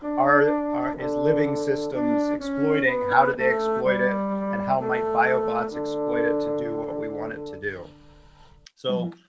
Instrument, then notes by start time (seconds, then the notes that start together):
bassoon
0.00 D4
0.98 D3
1.93 D4
2.39 C#4
2.85 B3
3.38 A3
3.83 G3
4.79 A3
5.70 D3